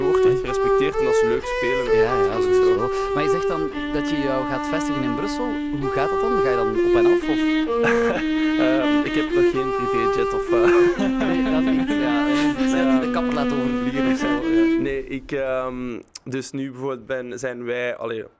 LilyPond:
\new Staff \with { instrumentName = "viola" } { \time 4/4 \tempo 4 = 129 fis'4 g'4 a'4 b'4 | a'8 g'8 fis'4 g'2 | d'1~ | d'8 g'2 f'4 dis'8~ |
dis'8 ais4 dis'4. d'8 dis'8 | f'8 g'2 f'4 c'8~ | c'4. d'4. c'4 | b2 c'8 d'8 e'4 | }